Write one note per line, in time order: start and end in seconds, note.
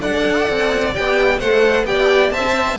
0.00 0.47 D4
0.00 0.92 A4
0.00 1.39 D5
0.00 0.94 F#5
0.49 0.96 C4
0.93 1.40 B3
0.93 1.39 G4
0.93 1.39 G5
1.39 1.84 A3
1.39 1.86 A4
1.39 1.85 C5
1.39 1.85 F#5
1.84 2.30 B3
1.84 2.32 G4
1.84 2.33 D5
1.84 2.31 G5
2.31 2.76 C4
2.31 2.76 C5
2.31 2.76 E5
2.31 2.76 A5